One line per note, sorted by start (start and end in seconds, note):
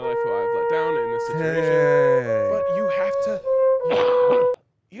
0.01 1.53 A#4
1.53 2.25 B4
2.25 3.39 C#5
3.43 3.80 C5
3.80 4.54 B4